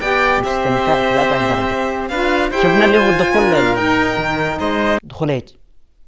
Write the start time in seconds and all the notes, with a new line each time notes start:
0.00 B3 G4 D5 G5
0.43 C4 C5 E5
2.07 D4 F4 B4 F5
2.49 E4 G4 C5 G5
2.92 F4 G#5
3.33 D4 A#4
3.54 F5
3.74 D#4 G5
4.17 D#3
4.59 G#3 C5 D#5